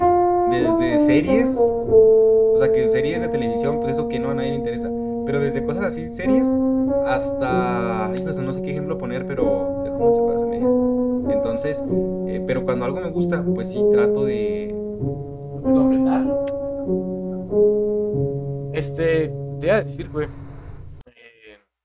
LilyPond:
\new Staff \with { instrumentName = "tuba" } { \time 4/4 \tempo 4 = 96 f'4 e'8 d'8 c'8 ais8 a4~ | a4 ais2.~ | ais2 c'4 cis'4 | fis2. cis'4 |
ais4 b4 cis'4 fis4~ | fis4 f8 fis8 gis2 | cis4 c'4 cis'4 fis4 | gis4 cis2. | }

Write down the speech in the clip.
desde series, o sea, que series de televisión, pues eso que no a nadie le interesa. Pero desde cosas así, series, hasta, hijo, eso no sé qué ejemplo poner, pero dejo muchas cosas a medias. Entonces, eh, pero cuando algo me gusta, pues sí trato de, de completarlo. Este, te iba a decir, güey, eh,